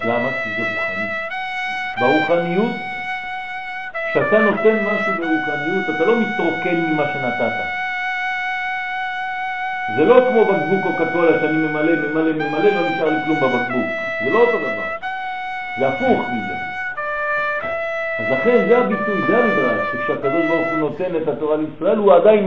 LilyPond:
\new Staff \with { instrumentName = "trumpet" } { \time 4/4 \tempo 4 = 92 e''2 fis''4 g''8 fis''8~ | fis''2 e''8 d''8 e''4 | fis''1~ | fis''1~ |
fis''2. g''4 | fis''4 e''2 fis''4~ | fis''2 d''4 e''4~ | e''4 d''2 e''4 | }